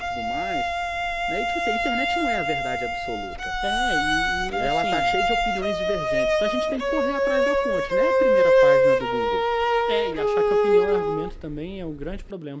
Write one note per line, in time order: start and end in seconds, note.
0.00 3.38 F5
3.38 4.51 F#5
4.51 5.61 F5
5.61 6.74 D#5
6.79 7.89 C#5
7.89 8.99 C5
8.99 10.13 A#4
10.16 11.29 G#4